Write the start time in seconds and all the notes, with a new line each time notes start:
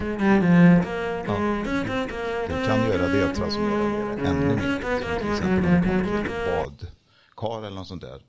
0.00 G#3
0.20 G3
0.41 F3
0.83 A#3
1.26 G#3
1.65 C#4
1.87 C4
2.09 A#3
2.50 C4
2.95 C#4
3.34 G#3
4.17 C#3
4.59 C#4
4.82 B3
5.02 A#3
5.21 G#3
5.42 F#3
5.62 F3
5.84 F#3
6.04 G#3
6.27 A#3